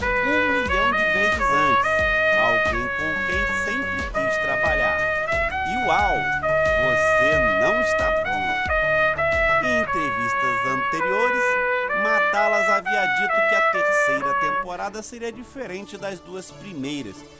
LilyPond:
\new Staff \with { instrumentName = "trumpet" } { \time 4/4 \tempo 4 = 131 b'4. cis''8 dis''4 cis''4 | dis''2 cis''2~ | cis''4 dis''2~ dis''8 e''8 | fis''2 dis''2~ |
dis''2 fis''4 dis''4 | e''4 dis''8 cis''2~ cis''8 | b'2 d''4 e''4 | fis''4 e''4 d''4 cis''4 | }